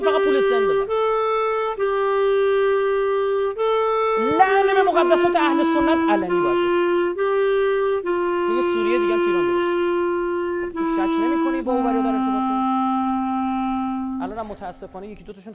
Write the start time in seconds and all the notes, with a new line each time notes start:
0.00 G4
0.87 A4
1.77 G4
3.56 A4
4.45 G4
4.91 F4
5.35 E4
6.26 F4
7.14 G4
8.03 F4
10.73 E4
11.64 C4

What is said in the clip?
فقط پول سن دادن. لعنه به مقدسات اهل سنت علنی باید باشه. که یه سوریه دیگه هم تو ایران درست خب تو شک نمی کنی با اووریا در ارتباطه؟ الان هم متاسفانه یکی دوتاشون